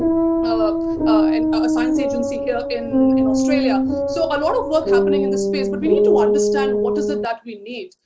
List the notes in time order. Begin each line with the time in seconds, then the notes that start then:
0.00 E4
0.99 D#4
1.94 C#4
2.91 C4
3.88 C#4
4.85 G3
5.85 G#3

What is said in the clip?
uh, uh, a science agency here in, in Australia. So a lot of work happening in this space, but we need to understand what is it that we need